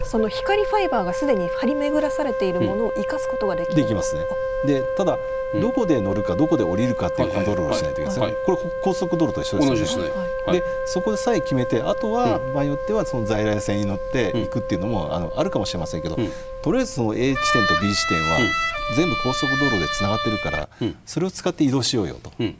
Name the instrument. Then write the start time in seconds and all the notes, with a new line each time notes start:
oboe
0.00 C5
17.34 D5
17.80 E5
18.73 D5